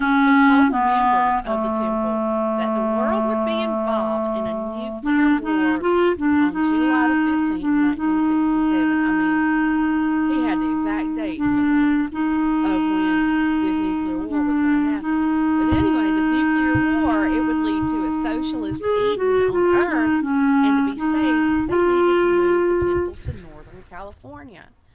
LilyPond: \new Staff \with { instrumentName = "clarinet" } { \time 4/4 \tempo 4 = 83 cis'4 b4 a2~ | a2. d'8 dis'8 | f'8 d'8 dis'4. d'8 dis'4~ | dis'2.~ dis'8. d'16~ |
d'8. dis'2. d'16~ | d'8. dis'2.~ dis'16~ | dis'2 gis'8 fis'8 f'8 dis'8 | cis'4 dis'4 f'2 | }